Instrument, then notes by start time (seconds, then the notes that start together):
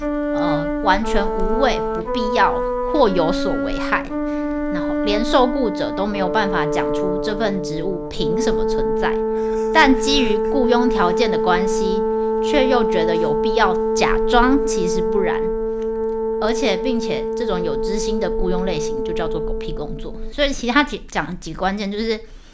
bassoon
0.00 D4
1.02 A3
2.04 B3
3.03 C#4
4.08 D4
6.09 D3
8.13 A3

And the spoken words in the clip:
呃，完全无谓、不必要或有所危害，然后连受雇者都没有办法讲出这份职务凭什么存在，但基于雇佣条件的关系。却又觉得有必要假装其实不然，而且并且这种有知心的雇佣类型就叫做狗屁工作。所以其他几讲几个关键就是